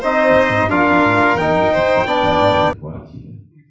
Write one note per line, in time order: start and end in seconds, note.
0.00 0.67 C4
0.00 0.70 D#4
0.00 0.68 C5
0.00 0.70 D#5
0.67 1.35 D4
0.67 1.38 F4
0.67 1.72 A#4
0.67 1.36 F5
1.36 2.06 D#4
1.36 2.05 D#4
1.36 2.73 G5
1.72 2.06 C5
2.05 2.73 B3
2.05 2.73 D4
2.05 2.73 D5